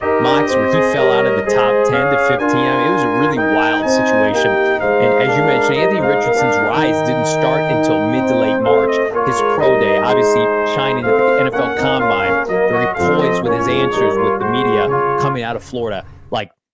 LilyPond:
<<
  \new Staff \with { instrumentName = "trumpet" } { \time 4/4 \tempo 4 = 125 dis''1 | f''4 gis''2 g''4 | gis''4 g''4 f''2 | dis''8 f''4. g''2~ |
g''2 f''8 dis''8 cis''4 | dis''4 c''2 f''4 | fis''4 f''4 dis''4 f''8 dis''8 | cis''2 c''4 cis''4 | }
  \new Staff \with { instrumentName = "horn" } { \time 4/4 ais'4 c''4 cis''4 c''4 | cis''4 ais'2. | c''4 g'4 c''4 ais'4~ | ais'8 c''8 ais'2.~ |
ais'4 c''2 ais'4~ | ais'4 gis'2 c''4 | ais'2. a'4 | f'4 ais'4 gis'2 | }
  \new Staff \with { instrumentName = "trombone" } { \time 4/4 g'4. gis'8 ais'4 gis'4~ | gis'4 f'2 dis'4~ | dis'2. d'4 | dis'4~ dis'16 d'8. dis'2~ |
dis'2 c'4 f'4 | dis'2. c'4 | cis'8 dis'8 f'8 cis'8 ais8 fis'8 c'4 | cis'4 dis'8 f'8 fis'4 f'4 | }
  \new Staff \with { instrumentName = "tuba" } { \time 4/4 dis'8 d'8 c'4 g4 gis4 | cis'4 d'2 dis'4 | c'4 ais4 gis2 | g8 gis8 ais4 dis2 |
dis'4 c'4 a4 ais8 gis8 | g4 gis2 a4 | ais8 c'8 cis'8 ais8 fis4 f4 | ais8 gis8 g4 gis4 cis4 | }
>>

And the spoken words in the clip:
mocks where he fell out of the top 10 to 15. I mean, it was a really wild situation. And as you mentioned, Anthony Richardson's rise didn't start until mid to late March. His pro day, obviously shining at the NFL Combine, very poised with his answers with the media coming out of Florida. Like,